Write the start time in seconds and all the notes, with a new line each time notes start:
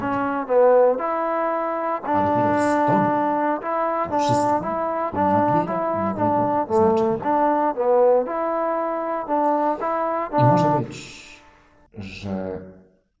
0.00 C#4
0.46 B3
0.98 E4
2.05 D4
3.61 E4
4.10 D4
4.62 E4
5.15 D4
5.66 E4
6.15 D4
6.67 A3
7.23 D4
7.75 B3
8.26 E4
9.26 D4
9.80 E4
10.31 D4